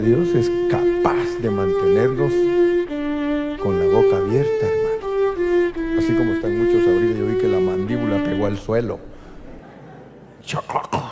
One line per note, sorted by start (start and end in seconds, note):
0.00 1.43 F4
1.44 2.15 G4
2.15 2.87 F4
2.88 3.58 D4
3.58 4.28 G4
4.28 5.00 A4
5.01 5.36 G4
5.36 5.71 F4
5.75 6.44 E4
6.44 7.15 F4
7.15 7.86 F#4
7.88 8.59 D4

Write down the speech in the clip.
Dios es capaz de mantenernos con la boca abierta, hermano. Así como están muchos ahorita, yo vi que la mandíbula pegó al suelo.